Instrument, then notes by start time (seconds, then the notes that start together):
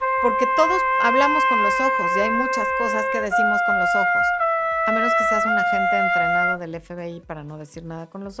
trumpet
0.00 C5
3.30 F5
4.39 E5
5.47 F5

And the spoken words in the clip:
porque todos hablamos con los ojos y hay muchas cosas que decimos con los ojos. A menos que seas un agente entrenado del FBI para no decir nada con los